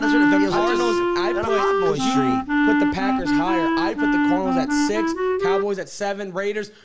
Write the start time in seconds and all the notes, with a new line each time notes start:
0.00 D4
0.49 F4
1.46 G4
1.95 C4
2.46 D4
2.97 C4
3.22 D4
3.44 E4
3.94 D4
4.41 C4
4.65 D4
4.92 E4
5.14 F#4
5.39 G4